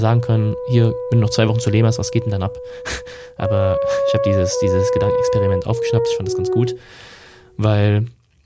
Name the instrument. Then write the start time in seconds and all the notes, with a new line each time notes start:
horn
0.00 B4
3.38 C#5
4.51 B4
5.68 A#4
6.22 F#4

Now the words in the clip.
sagen können, hier, wenn du noch zwei Wochen zu leben hast, was geht denn dann ab? Aber ich habe dieses, dieses Gedankenexperiment aufgeschnappt, ich fand das ganz gut, weil